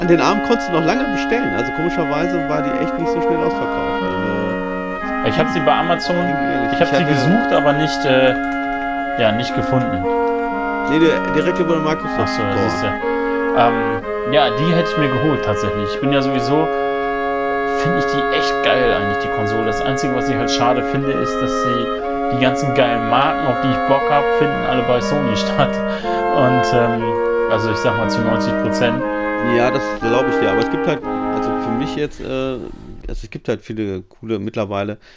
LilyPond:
<<
  \new Staff \with { instrumentName = "flute" } { \time 4/4 \tempo 4 = 60 f''1 | dis''2 f''2~ | f''2. dis''4~ | dis''4 cis''4 dis''2 |
f''1~ | f''4 dis''4 f''2~ | f''4 dis''4 f''4 cis''4 | dis''4 c''4 ais'4 gis'4 | }
  \new Staff \with { instrumentName = "oboe" } { \time 4/4 gis'2. ais'4~ | ais'4 gis'2.~ | gis'2 ais'2 | gis'4. g'8 c''2 |
cis''1~ | cis''4 dis''4 cis''2~ | cis''2 c''4 ais'4~ | ais'4 gis'4 g'4 dis'4 | }
  \new Staff \with { instrumentName = "clarinet" } { \time 4/4 cis'1~ | cis'4 c'4 cis'2~ | cis'1 | c'4 cis'4 gis'2~ |
gis'1~ | gis'1 | ais'2 f'2 | dis'2 cis'4 c'4 | }
  \new Staff \with { instrumentName = "bassoon" } { \time 4/4 cis2 cis'8 c'8 ais8 gis8 | fis4 gis4 cis2~ | cis4 cis'8 c'8 ais8 gis8 fis4 | gis4 ais4 gis2 |
cis1 | cis'4 c'4 cis'4. c'8 | ais8 gis8 g4 a4 ais8 gis8 | g4 gis4 dis4 gis,4 | }
>>